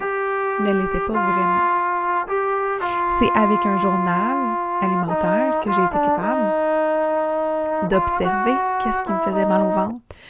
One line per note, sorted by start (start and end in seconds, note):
0.00 1.11 G4
1.13 2.27 F4
2.27 2.80 G4
2.80 5.07 F4
5.09 5.66 D#4
5.66 5.92 F4
5.92 6.20 D4
6.21 7.91 D#4
7.92 8.21 F4
8.24 9.06 F#4
9.06 9.32 E4
9.32 9.89 D#4